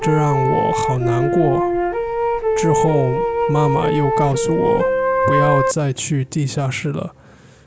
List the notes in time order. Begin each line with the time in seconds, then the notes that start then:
0.00 A4
0.99 F4
1.92 A#4
2.42 A4
2.87 A#4
3.82 A4
4.33 A#4
4.79 C5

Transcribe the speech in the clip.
这让我好难过。之后，妈妈又告诉我不要再去地下室了，